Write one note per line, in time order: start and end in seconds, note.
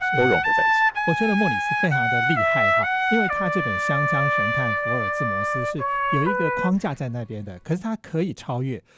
0.00 0.44 F#5
0.44 0.91 A5
0.94 1.89 G#5
1.90 2.36 F#5
2.36 2.83 E5
2.83 3.29 F#5
3.29 5.77 D5
5.78 6.25 C#5
6.25 6.72 B4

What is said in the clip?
都融合在一起。我觉得莫里斯非常的厉害哈，因为他这本《湘江神探福尔兹摩斯》是有一个框架在那边的，可是他可以超越，